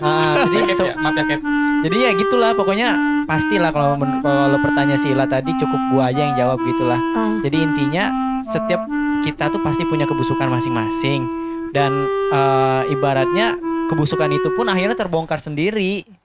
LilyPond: \new Staff \with { instrumentName = "clarinet" } { \time 4/4 \tempo 4 = 128 f'2 dis'4 d'4 | g'2 d'4 dis'4 | ais8 c'8 d'2~ d'8 c'8~ | c'4 b4 e'2 |
d'4 c'4 a4 d'4 | e'1~ | e'4 g'2. | f'4 e'4 fis'2 | }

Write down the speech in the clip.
Ah, jadi Cap so- ya, maaf ya Cap. jadi ya gitulah pokoknya pastilah kalau menur- kalau pertanyaan si Ila tadi cukup gua aja yang jawab gitulah. Oh. Jadi intinya setiap kita tuh pasti punya kebusukan masing-masing dan eh, ibaratnya kebusukan itu pun akhirnya terbongkar sendiri